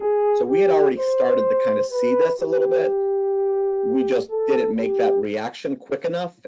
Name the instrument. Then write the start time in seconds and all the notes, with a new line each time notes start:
horn
0.00 G#4
0.47 G4
0.96 C5
1.90 B4
2.39 G4
4.28 A4
4.78 G4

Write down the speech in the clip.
So we had already started to kind of see this a little bit. We just didn't make that reaction quick enough.